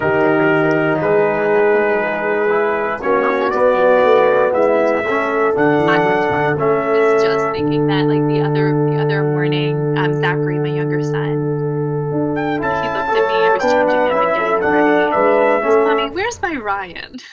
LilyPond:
<<
  \new Staff \with { instrumentName = "trumpet" } { \time 4/4 \tempo 4 = 119 ais'2 b'2~ | b'2 cis''4 d''4~ | d''4 e''2 fis''4~ | fis''4 e''2 fis''4~ |
fis''1~ | fis''1~ | fis''8 g''8 a''2 g''8 fis''8 | e''4 fis''4 e''2 | }
  \new Staff \with { instrumentName = "horn" } { \time 4/4 g'2 gis'2~ | gis'2 fis'2~ | fis'4 e'4 a'2~ | a'1~ |
a'1~ | a'1~ | a'2 cis''4 b'4~ | b'8 a'4. b'4 a'4 | }
  \new Staff \with { instrumentName = "trombone" } { \time 4/4 dis'1~ | dis'4 e'4 cis'4 b4~ | b2 cis'4 d'4~ | d'4 cis'2 d'4~ |
d'1~ | d'1~ | d'4 e'4 a'4 d'4 | e'4 d'2 cis'4 | }
  \new Staff \with { instrumentName = "tuba" } { \time 4/4 dis2 gis2~ | gis2 ais4 b4 | a4 gis4 a4 d8 e8 | fis8 d8 a2 d4~ |
d1~ | d1 | d'4 cis'4 a4 b4 | cis'4 d'4 gis4 a4 | }
>>